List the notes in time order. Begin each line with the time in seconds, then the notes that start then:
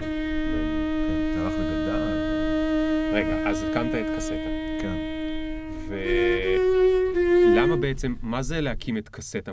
0.00 D#4
6.04 F4
6.43 F#4
7.13 F4